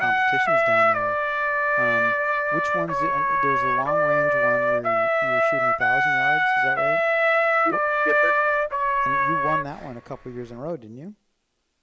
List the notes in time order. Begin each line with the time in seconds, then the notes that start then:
0.00 F#5
0.46 E5
0.94 D5
2.88 C#5
3.85 D5
4.83 E5
5.79 F#5
6.76 E5
7.71 D5
8.71 C#5